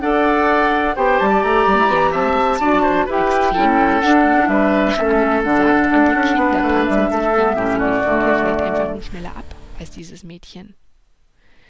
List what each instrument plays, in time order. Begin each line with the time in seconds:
0.00 bassoon D4, clarinet A4, oboe D5, flute F#5
0.96 bassoon B3, clarinet G4, oboe C5, flute G5
1.19 bassoon G3, flute A5
1.29 oboe D5
1.42 bassoon A3, flute A#5
1.66 bassoon G3
1.78 bassoon E4
1.87 bassoon B3
2.11 bassoon C4, oboe E5, flute A5
2.60 bassoon D4, clarinet F#4, oboe D5
2.82 oboe C5
3.05 bassoon E4, clarinet G4, oboe B4
3.11 flute G5
3.53 bassoon C#4, clarinet E4, oboe A4
4.00 clarinet D4, bassoon D4, flute F#5
4.47 bassoon G3, oboe B4, flute E5
4.98 bassoon A3, clarinet C#4, oboe A4
5.43 bassoon D3, clarinet D4, flute F#5
5.90 bassoon D4
6.14 bassoon C#4
6.36 bassoon B3, oboe B4
6.62 bassoon A3
6.84 bassoon G3, flute E5
7.10 bassoon A3, oboe A4
7.34 clarinet B3
7.54 bassoon A2, clarinet C#4, oboe G4
7.78 oboe F#4, flute D5
8.04 bassoon D3, clarinet A3